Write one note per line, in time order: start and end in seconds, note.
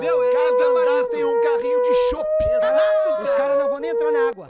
0.00 1.08 B4
1.08 1.60 A#4
1.60 2.14 B4
2.15 3.22 D#5
3.22 3.76 C#5
3.79 4.33 A#4